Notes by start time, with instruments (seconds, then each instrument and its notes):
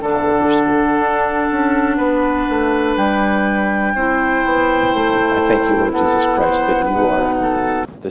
0.00 bassoon D3, clarinet D4, oboe A4, flute F#5
0.98 bassoon D4
1.51 bassoon C#4
1.96 bassoon B3, oboe B4
2.49 bassoon A3
2.95 bassoon G3, flute G5
3.94 bassoon C4, clarinet E4, oboe C5
4.44 bassoon B3
4.93 bassoon A3
5.90 bassoon B3, oboe A4, flute F#5
6.39 oboe C5
6.85 clarinet D#4, oboe B4
6.92 bassoon B2
7.42 oboe A4